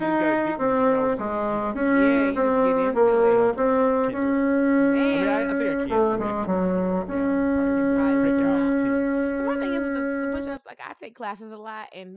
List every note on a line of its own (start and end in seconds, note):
0.00 0.58 D#4
0.58 1.17 C4
1.18 1.74 G#3
1.74 2.33 C#4
2.35 2.94 C4
2.94 3.53 A#3
3.56 4.12 C4
4.12 5.88 C#4
5.89 6.18 A3
6.18 6.46 G#3
6.46 7.05 F#3
7.07 10.57 C#4